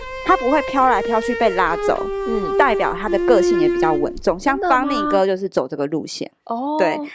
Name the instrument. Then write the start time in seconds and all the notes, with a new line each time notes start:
viola
0.00 C5
0.85 A#4
1.67 G#4
1.96 G4
3.06 F4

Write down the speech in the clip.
他不会飘来飘去被拉走，嗯，代表他的个性也比较稳重。像邦尼哥就是走这个路线，哦，对。